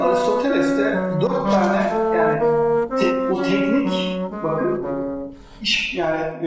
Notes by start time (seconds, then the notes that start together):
0.00 B3
0.45 C#4
0.92 F#3
1.43 G3
1.88 A3
2.38 A#3
2.89 C4
3.35 C#4
3.84 F#3
4.30 G#3
4.81 C#3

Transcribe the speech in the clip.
Aristoteles'te dört tane yani te, o teknik bakın iş yani